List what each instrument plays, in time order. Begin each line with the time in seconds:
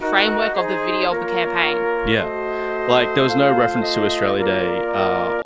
0.00 horn D#4, bassoon D#4, trumpet F#4, flute A#4
0.55 trumpet G#4, flute C5
1.08 bassoon A#3, horn F4, trumpet A#4, flute C#5
2.16 bassoon A3, horn F#4, trumpet C5, flute D#5
3.27 horn F4, flute F5
3.81 flute D#5
4.36 bassoon A#3, trumpet A#4, flute D5